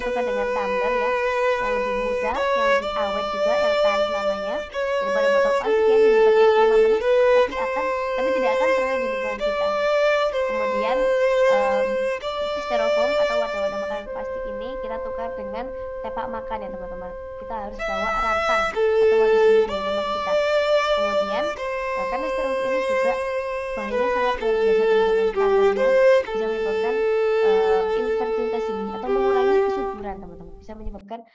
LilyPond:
\new Staff \with { instrumentName = "violin" } { \time 4/4 \tempo 4 = 64 b'2~ b'8 cis''8 d''4~ | d''4 cis''4 a'4. b'8 | c''2 d''4 c''4~ | c''4 d''2 c''4~ |
c''2. e''4 | a'4 d''2 c''4~ | c''4. b'8 a'4 g'8 c''8 | a'2. g'4 | }